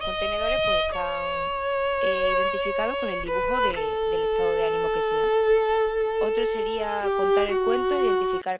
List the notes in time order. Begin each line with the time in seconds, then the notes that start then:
0.00 D#5
0.91 C#5
3.26 B4
3.75 A4
7.01 G4
7.48 F#4